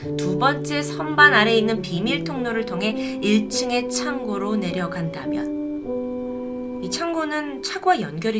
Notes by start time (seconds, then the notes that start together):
0.02 D3
1.15 G3
1.75 F#3
2.04 E3
2.36 B3
2.91 C4
3.51 B3
4.68 C#4
5.23 D4
5.84 B3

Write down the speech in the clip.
두 번째 선반 아래에 있는 비밀 통로를 통해 1층의 창고로 내려간다면 이 창고는 차과 연결이